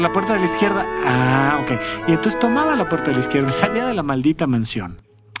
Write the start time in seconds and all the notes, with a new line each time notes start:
0.00 A3 E4 C#5 A5
0.83 F#4
1.14 D#4 B4 F#5
1.69 G#3 E4 E5
1.99 A3 C#5 F#5
2.26 B3 B4 G#5
2.54 A4
2.84 B2 D#4 F#5
3.13 G#4
3.41 E3 B3 E5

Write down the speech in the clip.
la puerta de la izquierda. Ah, ok. Y entonces tomaba la puerta de la izquierda y salía de la maldita mansión.